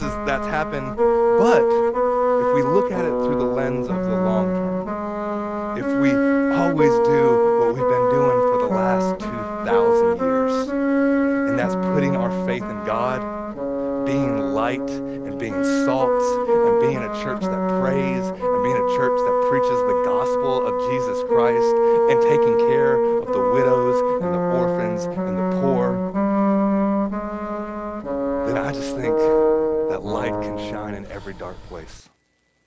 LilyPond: \new Staff \with { instrumentName = "bassoon" } { \time 4/4 \tempo 4 = 62 gis4 ais4 b4 b,4 | fis4 gis4 cis'4 ais4 | b4 fis8 gis8 ais8 c'8 cis'4 | fis4 gis4 cis2 |
cis'8 b8 ais8 gis8 fis4 b4~ | b2 ais2 | b4 f4 fis4 g4 | gis4 cis4 dis4 gis,4 | }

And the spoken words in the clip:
is that's happened. But if we look at it through the lens of the long term, if we always do what we've been doing for the last 2,000 years, and that's putting our faith in God being light and being salt and being a church that prays and being a church that preaches the gospel of Jesus Christ and taking care of the widows and the orphans and the poor, then I just think that light can shine in every dark place.